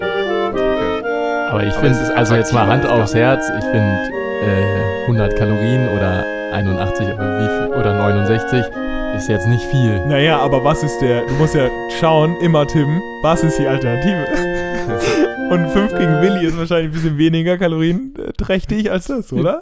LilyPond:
<<
  \new Staff \with { instrumentName = "clarinet" } { \time 4/4 \tempo 4 = 117 d''4 dis''4 f''4 g''4~ | g''4 gis''4 g''4 gis''4 | ais''2 gis''2~ | gis''2 fis''4 f''4 |
fis''4 gis''2. | ais''1~ | ais''2. a''4~ | a''4 g''2 f''4 | }
  \new Staff \with { instrumentName = "clarinet" } { \time 4/4 ais'8 a'8 g'8 a'8 ais'2~ | ais'2. c''4 | cis''2 c''2~ | c''4 cis''4 dis''4 cis''4~ |
cis''4 dis''4 cis''2~ | cis''1~ | cis''2 c''2~ | c''4 d''4 c''2 | }
  \new Staff \with { instrumentName = "horn" } { \time 4/4 g'8 f'8 dis'4 d'4 dis'4~ | dis'4 f'4 dis'2 | ais2 dis'2~ | dis'4 f'4 gis'2 |
cis'4 dis'4 f'2~ | f'1~ | f'2 g'4 f'4~ | f'2 e'4 a'4 | }
  \new Staff \with { instrumentName = "tuba" } { \time 4/4 g4 c'4 ais4 dis'4~ | dis'4 d'4 dis'4 c'4 | g2 gis2~ | gis4 cis'4 c'4 cis'4 |
ais4 c'4 cis'2 | ais1~ | ais2 e'4 f'4 | f4 ais4 c'4 f4 | }
>>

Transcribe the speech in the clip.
Hm, Okay. Aber ich finde, ist also jetzt mal Hand aufs Herz, ich finde äh, 100 Kalorien oder 81 oder wie viel, oder 69 ist jetzt nicht viel. Naja, aber was ist der, du musst ja schauen, immer Tim, was ist die Alternative? Und 5 gegen Willi ist wahrscheinlich ein bisschen weniger kalorienträchtig als das, oder?